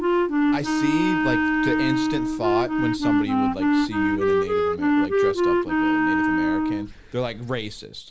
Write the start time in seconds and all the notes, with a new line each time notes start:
0.00 F4
0.28 D4
0.62 D#4
2.40 F4
2.65 D#4
2.99 D4
3.24 C4
3.57 D4
3.88 D#4
4.17 G4
4.46 G#4
4.77 D4
5.08 G4
5.34 F4
5.66 D#4